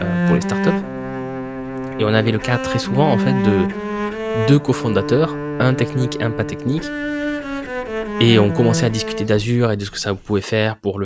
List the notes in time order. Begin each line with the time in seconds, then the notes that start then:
0.00 F3
0.41 G3
0.81 C3
2.41 C4
2.84 G3
3.72 G#3
4.12 A3
4.54 D3
6.81 D4
7.43 C#4
7.66 B3
7.86 A3
8.06 G#3
8.27 F#3
8.47 E3
8.90 A3